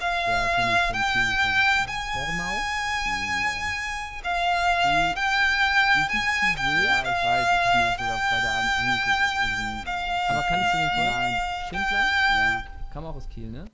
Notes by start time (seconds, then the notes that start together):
0.00 F5
0.93 G5
1.87 G#5
4.24 F5
5.15 G5
6.09 G#5
6.56 G5
7.04 F5
7.97 G5
9.86 F5
11.72 G5